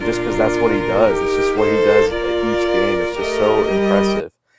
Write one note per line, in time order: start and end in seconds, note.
0.00 1.06 A#2
0.00 1.03 D4
0.00 1.05 F4
0.00 1.55 A#4
1.06 3.16 A#3
1.06 2.10 D#4
1.06 1.59 G4
1.55 2.10 A4
1.55 2.08 C5
2.09 3.14 F4
2.09 4.20 A#4
2.09 3.14 D5
3.14 3.69 A3
3.14 4.20 G4
3.14 4.20 D#5
3.69 4.20 G3